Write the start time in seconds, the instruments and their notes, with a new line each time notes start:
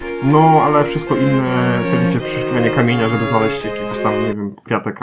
0.00 cello A#3, viola C#4, violin F4 A#4
1.06 cello G#3, viola C4, violin C5
1.43 cello F#3, viola A#3, violin A#4 C#5
1.81 cello F3, viola C#4
2.18 cello D#3, viola F#4, violin C5 D#5
2.86 cello C#3, viola G#4, violin C#5 F5
3.61 cello G#3, violin C5 D#5
3.95 viola F#4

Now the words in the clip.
No, ale wszystko inne, te wiecie, przeszukiwanie kamienia, żeby znaleźć jakiegoś tam, nie wiem, kwiatek